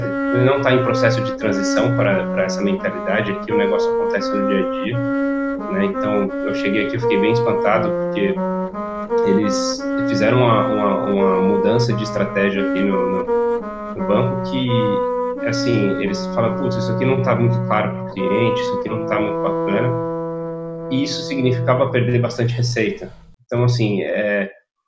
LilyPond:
\new Staff \with { instrumentName = "bassoon" } { \time 4/4 \tempo 4 = 86 cis'4 c'4 cis'4 fis4 | gis4 ais4 c'4 cis'4 | gis8 c'8 cis'4 ais4 f4 | fis8 gis8 ais8 c'8 cis'4 c'4 |
ais4 gis4 cis'8 b8 ais8 gis8 | fis4 b4 cis'4 fis4~ | fis2 b4 e4~ | e1 | }